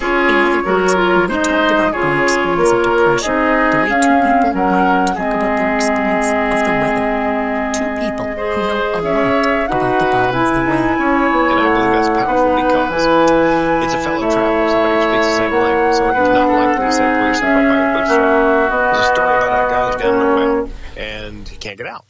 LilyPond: <<
  \new Staff \with { instrumentName = "flute" } { \time 4/4 \tempo 4 = 93 cis''2 dis''4 cis''4~ | cis''4 dis''4 f''4 fis''4 | dis''1~ | dis''2 e''4 fis''4 |
gis''2 fis''2 | gis''2 e''2 | fis''2. e''4~ | e''4 dis''2 cis''4 | }
  \new Staff \with { instrumentName = "oboe" } { \time 4/4 gis'4 ais'4 c''4 gis'4 | ais'4 gis'2 ais'4 | gis'1~ | gis'4 c''4 cis''4 b'4~ |
b'4 cis''2 b'4~ | b'2 cis''2~ | cis''4 b'8 a'8 gis'2 | fis'1 | }
  \new Staff \with { instrumentName = "clarinet" } { \time 4/4 f'4 fis'8 f'8 dis'4 f'4~ | f'4 dis'4 cis'8 c'8 cis'4 | c'1~ | c'4 gis'2 fis'4 |
e'2. dis'4 | e'1~ | e'4 d'4 dis'4 cis'4~ | cis'4 b2 cis'4 | }
  \new Staff \with { instrumentName = "bassoon" } { \time 4/4 cis'4 fis4 gis4 cis4 | ais4 c'4 cis'4 fis4 | gis1~ | gis2 cis'4 dis'4 |
e'8 dis'8 cis'8 b8 a4 b4 | e2 a2 | ais4 b4 c'4 cis'4 | ais4 b2 ais4 | }
>>